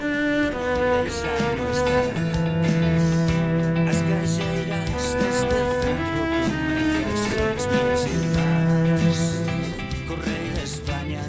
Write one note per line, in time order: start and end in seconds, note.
0.00 0.52 D4
0.52 1.05 B3
1.07 1.57 A#3
1.57 2.10 B3
2.15 4.92 E3
4.92 5.97 B3
5.97 6.49 E4
6.49 7.03 D#4
7.04 7.30 G#3
7.32 7.56 A3
7.56 8.09 B3
8.11 9.71 E3